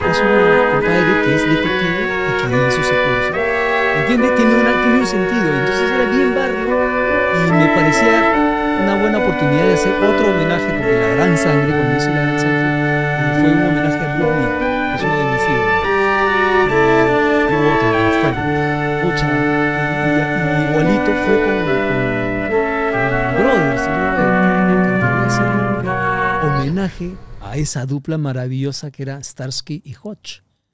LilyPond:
<<
  \new Staff \with { instrumentName = "trumpet" } { \time 4/4 \tempo 4 = 72 gis'4 b'4 cis''4 d''4 | e''4 d''4 cis''2 | d''4 e''4 fis''2 | e''2 fis''2~ |
fis''4. g''8 a''4 ais''4 | a''4. g''8 fis''2~ | fis''2 e''2~ | e''4 d''2 cis''4 | }
  \new Staff \with { instrumentName = "oboe" } { \time 4/4 dis'4 gis'8 b'4 ais'8 b'4 | cis''4 b'4 ais'2 | b'4 a'2 b'4~ | b'4 a'2.~ |
a'4 b'4 d''2~ | d''4 cis''4 a'2~ | a'4 b'2 a'8 g'16 fis'16 | g'8 fis'4. f'4 fis'4 | }
  \new Staff \with { instrumentName = "cello" } { \time 4/4 b4 dis'4 fis'2 | g'4 fis'2.~ | fis'4 e'4 d'2~ | d'4 cis'4 d'2~ |
d'2 a'4 g'8 fis'8 | e'8 d'8 e'4 d'2~ | d'2. cis'4~ | cis'4 fis4 gis4 ais4 | }
  \new Staff \with { instrumentName = "tuba" } { \time 4/4 gis2 fis4 b4 | ais4 b4 fis2 | b8 cis'8 d'8 cis'8 d'8 cis'8 b8 a8 | g4 a4 d2 |
d'4 ais8 b8 fis4 g4 | a2 d2 | d'8 cis'8 b8 a8 g4 a4 | ais4 b4 b,4 fis4 | }
>>